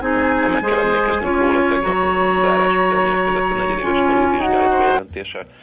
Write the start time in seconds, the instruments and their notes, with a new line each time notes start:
0.00 bassoon C4, clarinet D#4, oboe G#4, flute G#5
0.61 bassoon G#3, clarinet G#4, oboe C5
1.22 bassoon C#4, clarinet F4, oboe C#5
1.80 bassoon F#3, clarinet F#4, flute A#5
3.81 bassoon C#4, clarinet F4, flute G#5
4.37 bassoon D#4, clarinet F#4, flute F#5
4.70 oboe C5